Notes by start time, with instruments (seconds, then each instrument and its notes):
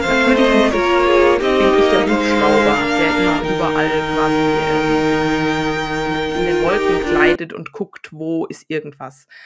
0.00 cello A3, violin C5 F5
0.06 viola C4
0.36 violin D#5
0.71 cello A#3, viola F4, violin A#4 C#5
1.06 violin G#4
1.38 cello C4, viola D#4, violin G4 D#5
1.73 cello A#3
2.06 cello G#3, violin C5 F5
2.73 cello A#3, viola D4, violin A#4
3.42 cello D#3, viola D#4, violin G5
6.35 viola F4
6.67 cello D#4, viola G4
7.03 cello D4, viola F4